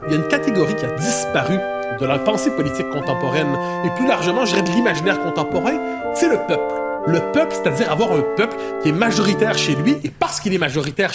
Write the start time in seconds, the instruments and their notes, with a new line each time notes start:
0.00 tuba D#3, trombone G4, horn A#4, trumpet D#5
0.99 tuba B3, horn D5, trumpet G5
1.99 tuba C4, horn C5, trumpet E5
2.98 tuba F3, trombone F4, trumpet A5
4.01 tuba F4
4.51 tuba E4
5.00 tuba D4, horn A4, trumpet F5
5.50 tuba C4, trombone E4
5.98 tuba A#3, trombone D4, horn D5
6.49 tuba A3, horn C5
6.98 tuba G3, horn A#4, trumpet E5
7.98 tuba A3, trombone C#4, horn A4
8.50 horn G4
8.99 tuba D3, trombone A3, horn F#4, trumpet D5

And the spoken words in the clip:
y a une catégorie qui a disparu de la pensée politique contemporaine et plus largement, je dirais, de l'imaginaire contemporain, c'est le peuple. Le peuple, c'est-à-dire avoir un peuple qui est majoritaire chez lui, et parce qu'il est majoritaire